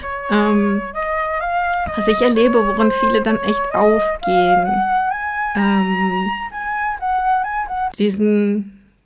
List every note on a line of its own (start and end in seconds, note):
0.01 0.93 C#5
0.93 1.40 D#5
1.40 1.86 F5
1.86 2.33 D#5
2.34 2.78 C#5
2.78 3.24 C5
3.27 3.70 C#5
3.70 4.17 D#5
4.21 4.64 F5
4.64 5.10 F#5
5.10 5.56 G#5
5.56 6.49 A#5
6.51 6.97 G#5
6.99 7.43 F#5
7.43 7.67 G#5
7.67 7.90 F#5